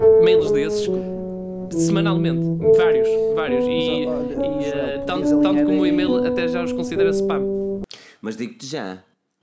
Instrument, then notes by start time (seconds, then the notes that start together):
tuba
0.00 A3
0.43 G#3
0.85 F#3
1.72 E3
2.62 A3
3.47 B3
4.36 C#4
5.21 D4
6.06 B3
6.94 G3